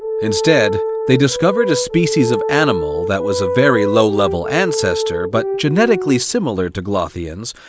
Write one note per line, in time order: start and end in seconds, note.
0.00 1.25 A4
1.28 1.89 B4
1.89 3.13 A4
3.13 4.07 B4
4.07 4.38 G4
4.40 5.32 A4
5.32 5.62 G4
5.62 6.24 F#4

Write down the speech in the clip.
Instead, they discovered a species of animal that was a very low level ancestor but genetically similar to Glothians,